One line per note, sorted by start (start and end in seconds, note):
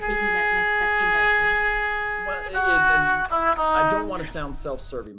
0.00 2.50 G#4
2.53 3.28 F#4
3.30 3.55 E4
3.55 4.05 D#4